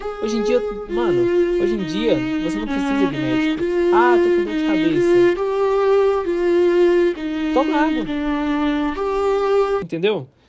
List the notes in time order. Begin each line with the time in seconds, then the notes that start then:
0.00 G#4
0.89 F4
1.78 D#4
2.66 C#4
3.12 D#4
3.58 F4
4.46 D#4
4.93 F4
5.36 G4
6.24 F4
7.16 D#4
8.06 D4
8.96 G4